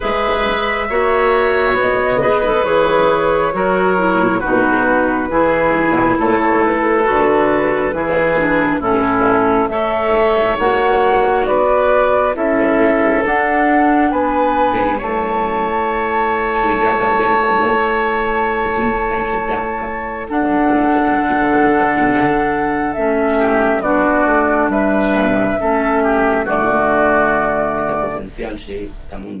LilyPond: <<
  \new Staff \with { instrumentName = "flute" } { \time 4/4 \tempo 4 = 68 e''2 dis''4 cis''4~ | cis''4 b'2 cis''8 b'8~ | b'2 a'4 e''4 | fis''4 d''4 e''4 fis''4 |
gis''4 a''2.~ | a''2. fis''4~ | fis''2 e''4 d''4 | e''2 d''2 | }
  \new Staff \with { instrumentName = "oboe" } { \time 4/4 b'4 cis''4. b'4. | ais'4 fis'4 gis'4 a'4~ | a'4 gis'4 e'4 cis''4~ | cis''4 b'4 a'2 |
b'4 cis''2.~ | cis''2. a'4~ | a'2~ a'8 g'8 fis'4 | b'4 a'8 g'8 fis'2 | }
  \new Staff \with { instrumentName = "clarinet" } { \time 4/4 gis'4 fis'4. gis'16 a'16 gis'4 | fis'8 e'8 dis'4 e'2 | fis'4 e'8 d'8 cis'4 a'4 | fis'2 e'4 d'4~ |
d'4 e'2.~ | e'2. d'4~ | d'2 cis'4 d'4~ | d'4 cis'4 a2 | }
  \new Staff \with { instrumentName = "bassoon" } { \time 4/4 gis4 ais4 b4 e4 | fis4 b,4 e4 a4 | d4 e4 a,4 a4 | ais4 b4 cis'4 d'4 |
b4 a2.~ | a2. d'4 | d2 a4 b8 a8 | g4 a4 d2 | }
>>